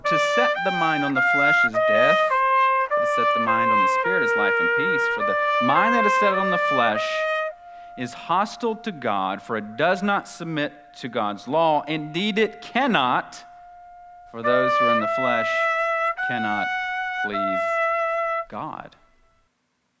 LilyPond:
\new Staff \with { instrumentName = "trumpet" } { \time 4/4 \tempo 4 = 104 d''4 g''4 f''4 dis''4 | c''4 d''4 c''4 ais'4~ | ais'4 d''4 c''4 d''4 | dis''4 f''2.~ |
f''1~ | f''1~ | f''4 d''4 e''2 | fis''2 e''2 | }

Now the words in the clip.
to set the mind on the flesh is death, but to set the mind on the Spirit is life and peace. For the mind that is set on the flesh is hostile to God, for it does not submit to God's law. Indeed, it cannot, for those who are in the flesh cannot please God.